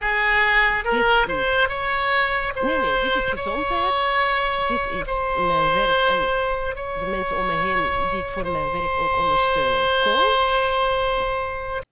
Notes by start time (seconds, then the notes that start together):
0.01 G#4
0.84 A#4
1.28 C5
1.68 C#5
2.55 C5
3.36 C#5
5.07 C5
6.75 C#5
8.44 C5